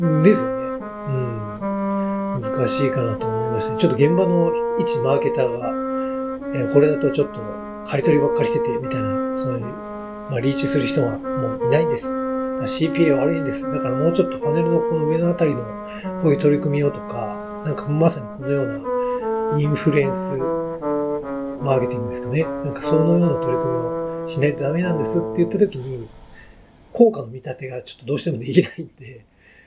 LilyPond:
\new Staff \with { instrumentName = "bassoon" } { \time 4/4 \tempo 4 = 75 c'4 gis4 g4 c'4 | a4 ais2 c'4 | cis'4 gis4 ais4 c'4 | gis4 cis'4 c'8 ais8 c'4 |
cis'4 c'4 ais4 gis4 | fis4 gis2 cis'8 b8 | a8 gis8 fis8 e8 d8 cis8 b,4 | cis8 d8 e2 a,4 | }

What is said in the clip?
ですよね。うん。難しいかなと思いましたね。ちょっと現場の一マーケターが、えーこれだとちょっと刈り取りばっかりしてて、みたいな、そういう、まあ、リーチする人はもういないんです。CPA 悪いんです。だからもうちょっとパネルのこの上のあたりのこういう取り組みをとか、なんかまさにこのようなインフルエンスマーケティングですかね。なんかそのような取り組みをしないとダメなんですって言った時に、効果の見立てがちょっとどうしてもできないんで、